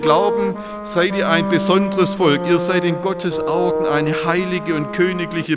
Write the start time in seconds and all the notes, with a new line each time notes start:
0.00 A#3
0.53 G#3
1.08 G3
2.17 F3
3.27 D#3
4.35 G#3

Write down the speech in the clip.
Glauben seid ihr ein besonderes Volk. Ihr seid in Gottes Augen eine heilige und königliche